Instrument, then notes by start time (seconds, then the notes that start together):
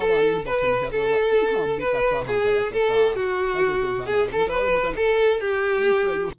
violin
0.00 A4
0.45 B4
0.91 A4
1.79 B4
2.27 G#4
2.72 A4
3.15 F#4
4.05 G#4
4.32 A4
4.49 B4
4.95 A4
5.40 G4